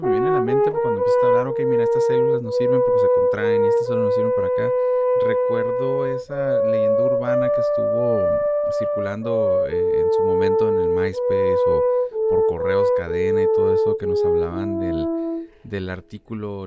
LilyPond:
\new Staff \with { instrumentName = "horn" } { \time 4/4 \tempo 4 = 124 fis'4 gis'8 ais'8 b'4 ais'4~ | ais'4 b'2 ais'4 | b'1~ | b'4 cis''2 d''4~ |
d''2. cis''4 | a'2. b'4~ | b'4 a'4 b'4 a'4~ | a'4 gis'4 e'2 | }